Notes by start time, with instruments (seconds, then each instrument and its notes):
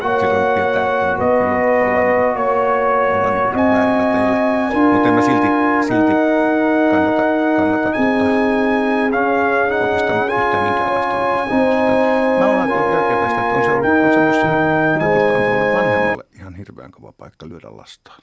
0.00 tuba A#3, trombone F#4, horn C#5, trumpet F#5
1.17 tuba B3, horn B4, trumpet D#5
2.34 tuba A#3, horn C#5, trumpet C#5
3.53 tuba C4, horn D#5, trumpet G#5
4.69 tuba D4, trombone F4, horn A#4
5.87 trombone D#4, tuba D#4, trumpet F#5
7.93 tuba C4, horn G#4, trumpet G#5
9.11 trombone C#4, tuba C#4, trumpet F5
9.68 trombone D#4, trumpet F#5
10.28 trombone F4, trumpet G#5
10.87 horn C#5
11.48 tuba C4, trombone D#4, horn C5
12.64 tuba C#4, trombone F4, horn A#4
13.23 tuba A#3
13.82 tuba D#4, trombone D#4, trumpet G5
14.42 tuba D#3
14.99 tuba G#3, horn C5, trumpet G#5